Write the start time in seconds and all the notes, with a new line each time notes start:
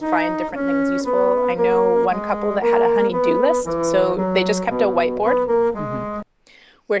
0.00 D#4
0.54 C#4
1.04 B3
1.56 A#3
2.10 G#3
2.61 A#3
3.11 B3
3.65 E3
4.16 F#3
4.67 B2
5.23 B3
5.46 A#3
5.73 G#3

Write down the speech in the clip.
find different things useful. I know one couple that had a honey-do list, so they just kept a whiteboard where